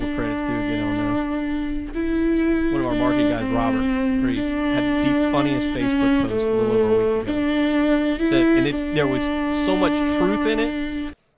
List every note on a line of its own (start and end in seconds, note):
0.00 1.93 D4
1.94 2.89 E4
2.89 3.37 D4
3.39 4.35 C4
4.35 5.79 D4
5.79 6.27 C#4
6.29 7.26 A3
7.26 8.19 D4
8.19 8.67 E4
8.71 11.13 D4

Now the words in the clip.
where credit's due again on this one of our marketing guys, Robert Reese, had the funniest Facebook post a little over a week ago. Said, and it there was so much truth in it,